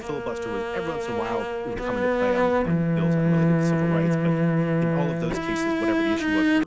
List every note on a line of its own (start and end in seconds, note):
0.00 1.76 A#3
1.78 2.65 B3
2.65 5.30 E3
5.34 6.19 E4
6.19 6.63 D#4